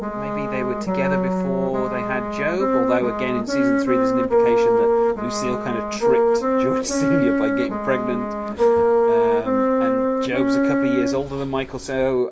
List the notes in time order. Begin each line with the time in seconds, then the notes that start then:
0.00 G#3
0.85 F#3
1.72 G#3
2.58 C4
3.00 G#3
3.47 C#4
3.85 C4
4.29 A#3
5.15 G#3
5.99 A#3
6.40 C4
6.88 C#4
7.69 G#3
8.57 A#3
9.44 C4
10.31 C#4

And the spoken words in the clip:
maybe they were together before they had Gob. Although again, in season three, there's an implication that Lucille kind of tricked George Senior by getting pregnant, um, and Gob's a couple of years older than Michael. So